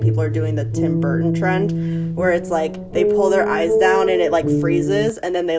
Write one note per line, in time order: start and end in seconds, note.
0.00 0.73 A2
0.73 2.18 E3
2.18 2.91 F#3
2.93 3.66 G#3
3.66 4.39 A3
4.43 5.10 D3